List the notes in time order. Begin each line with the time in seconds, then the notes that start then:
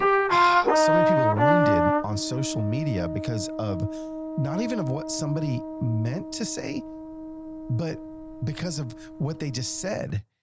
0.00 G4
0.30 F4
0.69 D#4
1.37 D4
2.03 D#4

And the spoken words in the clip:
so many people wounded on social media because of not even of what somebody meant to say, but because of what they just said.